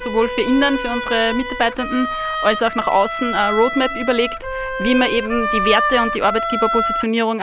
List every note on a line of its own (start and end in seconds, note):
0.00 1.75 B4
1.77 2.63 D#5
2.63 4.39 E5
4.42 5.29 C5
5.29 6.17 D5
6.20 7.04 E5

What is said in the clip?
sowohl für innen, für unsere Mitarbeitenden, als auch nach außen eine Roadmap überlegt, wie wir eben die Werte und die Arbeitgeberpositionierung